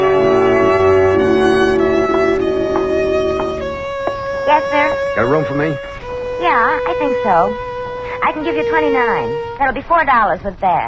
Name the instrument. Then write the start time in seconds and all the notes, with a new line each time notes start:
violin
0.00 E5
1.18 F#5
1.78 E5
2.41 D#5
3.60 C#5
6.01 B4
8.39 A#4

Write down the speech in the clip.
Yes, sir. Got a room for me? Yeah, I think so. I can give you 29. That'll be $4 with that.